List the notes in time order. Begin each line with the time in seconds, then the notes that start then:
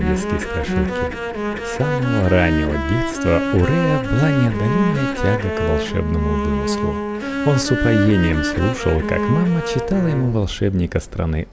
0.00 F#3
0.19 G#3
0.43 A#3
0.67 F#3
0.88 B3
1.13 A#3
1.34 G#3
1.57 A#3
1.80 B3
2.02 C#4
2.24 D#4
2.72 E4
3.14 C#4
3.59 C4
4.04 C#4
4.53 G#3
4.95 C#4
5.15 B3
5.41 A3
5.87 G#3
7.21 C#4
7.64 D4
8.11 D#4
8.33 D4
8.58 C4
8.76 A#3
9.01 G#3
9.46 A#3
9.91 A#2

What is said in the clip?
детские страшилки. С самого раннего детства у Рея была неодолимая тяга к волшебному вымыслу. Он с упоением слушал, как мама читала ему волшебника страны